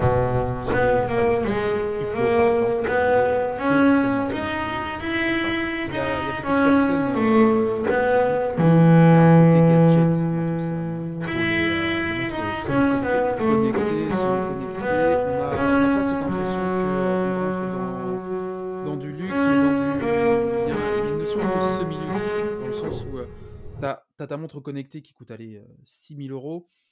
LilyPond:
\new Staff \with { instrumentName = "double bass" } { \time 4/4 \tempo 4 = 84 b,4 b8 ais8 gis4 ais4 | b4 cis'4 dis'4 e'4~ | e'16 dis'8. cis'4 a4 b4 | e2.~ e8. e'16~ |
e'4~ e'16 dis'8 cis'8 b8 a8 gis8 fis16~ | fis8. b4 cis'4 fis4~ fis16~ | fis2. cis'4 | ais4 gis4 fis4 gis4 | }